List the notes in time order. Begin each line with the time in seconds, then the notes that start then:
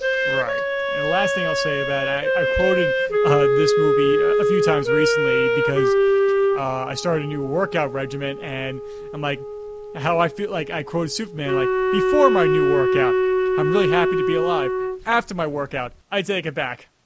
0.00 C5
0.46 C#5
2.22 C5
3.10 G#4
4.84 A#4
5.73 G4
6.60 G#4
11.45 F#4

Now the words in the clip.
Right. And the last thing I'll say about it, I, I quoted uh, this movie a, few times recently because uh, I started a new workout regimen, and I'm like, how I feel like I quoted Superman, like, before my new workout, I'm really happy to be alive. After my workout, I take it back.